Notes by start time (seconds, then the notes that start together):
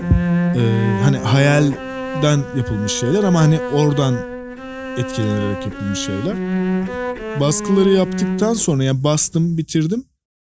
0.00 F3
0.59 G3
1.14 C3
1.75 C4
2.31 B3
4.57 C4
5.72 C#4
6.30 F#3
6.86 B3
7.18 A3
7.42 G#3
7.99 F#3